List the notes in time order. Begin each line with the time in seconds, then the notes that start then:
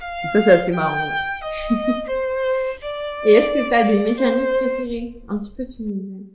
0.00 F5
0.72 G5
1.41 D#5
2.07 C5
2.81 D5
4.17 C5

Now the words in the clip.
Donc ça, c'est assez marrant. Ouais. Et est-ce que tu as des mécaniques préférées? Un petit peu, tu nous disais.